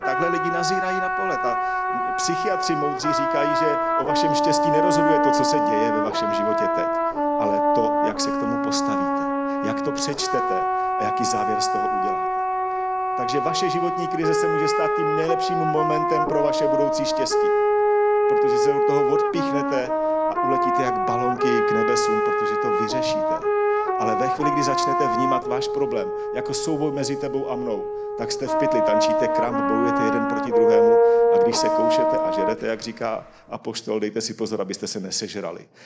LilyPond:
\new Staff \with { instrumentName = "trombone" } { \time 4/4 \tempo 4 = 59 fis'2. e'4 | d'2 e'4 d'4 | cis'2 fis'2~ | fis'2 gis'4 fis'8 f'8 |
dis'4 gis'2 cis'8 dis'8 | f'8 fis'8 gis'4. dis'8 gis'8 fis'8 | f'4 gis'2. | dis'4 cis'4 ais4 dis'4 | }